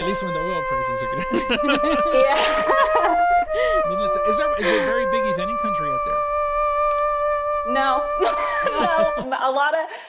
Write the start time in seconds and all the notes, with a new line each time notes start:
0.00 C5
1.55 D5
2.30 D#5
3.06 F5
3.46 D#5
3.83 D5
4.63 C5
5.37 D5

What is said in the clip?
at least when the oil prices are good. yeah. Midland, is there is it very big eventing country out there? no, no, a lot of